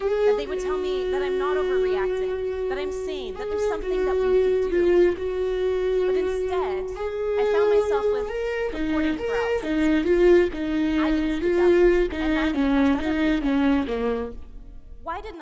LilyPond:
\new Staff \with { instrumentName = "viola" } { \time 4/4 \tempo 4 = 134 gis'4 fis'2.~ | fis'2.~ fis'8 gis'8~ | gis'8 fis'2 f'4 fis'8~ | fis'2.~ fis'8 gis'8~ |
gis'2~ gis'8 ais'4 dis'8~ | dis'8 ais'4 dis'4 f'4 dis'8~ | dis'4. f'4. dis'4 | cis'4 dis'4 cis'4 ais4 | }